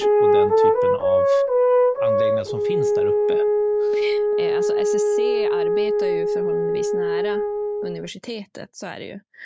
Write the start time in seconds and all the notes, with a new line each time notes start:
0.00 G#4
0.49 A4
0.74 B4
1.00 C#5
1.48 B4
1.95 C#5
2.45 G#4